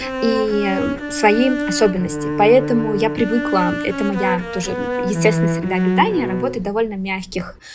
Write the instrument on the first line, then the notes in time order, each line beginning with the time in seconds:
cello
0.00 C4
0.49 C#4
0.98 D4
1.98 D3
3.17 D4
3.90 C#4
4.14 B3
4.40 A#3
4.65 B3
5.13 E3
5.62 F#3
6.08 B2